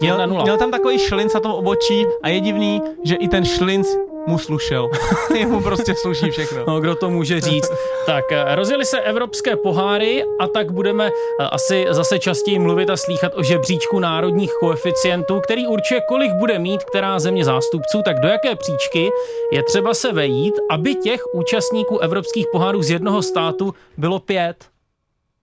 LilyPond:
\new Staff \with { instrumentName = "horn" } { \time 4/4 \tempo 4 = 81 ais'8 a'8 g'8 a'8 ais'4 dis'4 | f'4 g'8 dis'8 ais'2~ | ais'2 c''2~ | c''8 gis'2 ais'4 c''8~ |
c''8 gis'4 cis''8 c''8 ais'8 gis'8 ais'8 | c''8 cis''8 dis''4. cis''16 b'16 ais'4 | dis''4 cis''8 b'8 ais'4 gis'4 | fis'8 b'4. ais'4 fis'4 | }